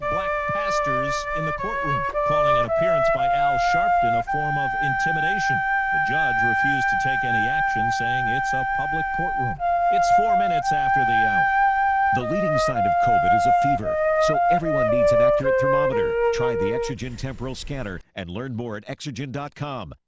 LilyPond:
\new Staff \with { instrumentName = "flute" } { \time 4/4 \tempo 4 = 113 d''2. cis''4 | d''4 e''4 f''2 | g''1~ | g''1~ |
g''2 f''2 | g''2. dis''4 | f''2 dis''4 f''8 dis''8 | d''4 c''4 ais'2 | }